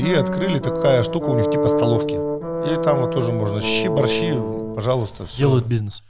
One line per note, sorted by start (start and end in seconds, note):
0.00 0.59 F#3
0.59 1.18 E3
1.18 2.38 D3
2.39 3.58 E3
3.58 4.78 A2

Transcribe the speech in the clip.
и открыли такая штука у них типа столовки. И там вот тоже можно щи, борщи, пожалуйста. Все. Делают бизнес.